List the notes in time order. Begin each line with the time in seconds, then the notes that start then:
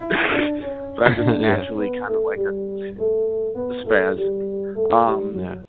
0.00 E4
0.30 D4
0.60 C#4
1.17 D4
1.47 C#4
1.77 B3
2.07 A3
2.35 G3
2.98 A3
3.54 B3
3.85 A3
4.16 G3
4.75 A3
5.07 G3
5.32 F#3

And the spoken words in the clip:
but I'm just Yeah. naturally kind of like a spaz. Um, Yeah.